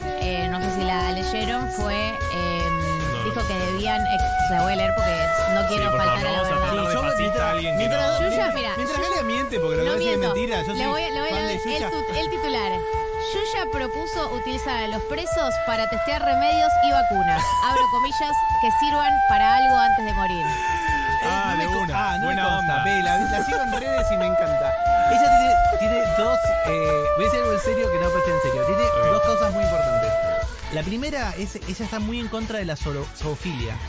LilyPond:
\new Staff \with { instrumentName = "flute" } { \time 4/4 \tempo 4 = 63 fis'2 cis''2 | fis''4 e''4 dis''8 cis''8 dis''4 | e''4 cis''4 b'4 a'4~ | a'1 |
e''4 f''4 g''16 b''8. a''4 | g''4 a''2 g''4~ | g''4 e''4 f''4 e''4 | d''4 c''4 d''4 e''4 | }